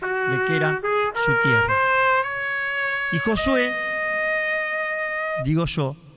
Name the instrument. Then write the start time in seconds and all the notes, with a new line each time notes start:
trumpet
0.02 F#4
0.83 G#4
1.15 A#4
1.68 C5
2.23 C#5
3.36 D#5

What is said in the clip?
de que era su tierra. Y Josué, digo yo,